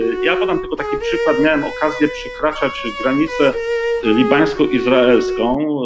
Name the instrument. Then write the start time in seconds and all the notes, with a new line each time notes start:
viola
0.00 F#4
0.77 G#4
1.01 A#4
1.50 B4
2.51 C#5
3.27 B4
3.53 A#4
4.03 G#4
4.55 F#4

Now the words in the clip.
Ja podam tylko taki przykład. Miałem okazję przekraczać granicę libańsko-izraelską,